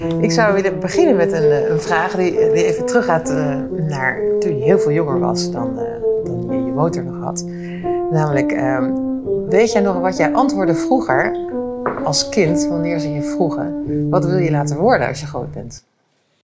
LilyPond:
\new Staff \with { instrumentName = "tuba" } { \time 4/4 \tempo 4 = 130 e4 fis4 g4 a4 | gis4 a4 b4 c'4 | fis4 gis4 a4 f4 | c'8 ais8 a8 f8 c'4 f4~ |
f4 f'4 d'4 c'4 | g8 a8 ais8 c'8 d'4 e'4 | f'4 b4 cis'4 d'4~ | d'2 d2 | }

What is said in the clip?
ik zou willen beginnen met een, eh, een vraag die, die even teruggaat eh, naar toen je heel veel jonger was dan, eh, dan je je motor nog had. Namelijk, ehm, weet jij nog wat jij antwoordde vroeger als kind, wanneer ze je vroegen, wat wil je laten worden als je groot bent?